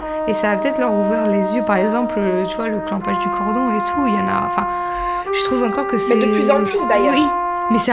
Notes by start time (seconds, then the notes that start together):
0.00 D#4
3.00 F4
5.26 G4
6.77 F4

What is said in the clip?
Et ça va peut-être leur ouvrir les yeux. Par exemple, tu vois, le clampage du cordon et tout, il y en a. Enfin, je trouve encore que c'est. Mais de plus en plus d'ailleurs. Oui, mais c'est